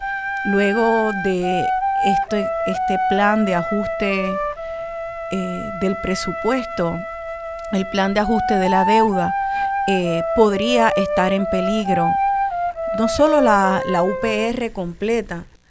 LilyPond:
\new Staff \with { instrumentName = "flute" } { \time 4/4 \tempo 4 = 132 g''2. fis''4 | g''4 e''4 fis''4 e''4~ | e''4 d''4 e''2~ | e''1~ |
e''2 fis''4 a''4 | g''2 e''4 d''4~ | d''4 e''4 g''4. f''8 | e''4 d''4 c''2 | }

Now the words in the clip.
luego de este, este plan de ajuste eh, del presupuesto, el plan de ajuste de la deuda, eh, podría estar en peligro no solo la, la UPR completa,